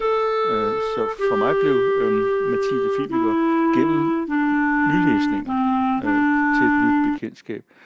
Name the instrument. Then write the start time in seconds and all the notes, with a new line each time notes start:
clarinet
0.00 A4
1.18 G4
3.09 E4
4.27 D4
5.45 C4
6.02 D4